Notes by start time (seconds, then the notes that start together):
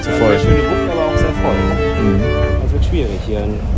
0.00 D4 A4 F5
0.43 A3 C#4 E5
0.70 G4
0.89 A#3 D4 F4 D5
1.12 A3
1.33 G3 A#4 E5
1.75 A3 C#4 A4
1.96 G4
2.18 D3 A3 F#4 D5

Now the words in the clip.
zu Ja, voll? sehr schöne Bucht, aber auch sehr voll. Mhm. Also wird schwierig, hier ein